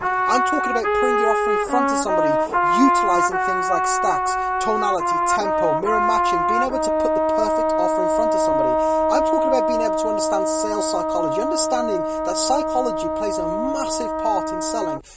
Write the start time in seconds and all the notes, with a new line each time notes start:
0.02 F#4
0.83 G#4
1.67 C#4
2.07 D#4
2.52 F4
3.31 F#4
4.98 F4
5.41 D#4
5.84 F4
6.68 D#4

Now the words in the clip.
I'm talking about putting your offer in front of somebody, utilizing things like stacks, tonality, tempo, mirror matching, being able to put the perfect offer in front of somebody. I'm talking about being able to understand sales psychology, understanding that psychology plays a massive part in selling.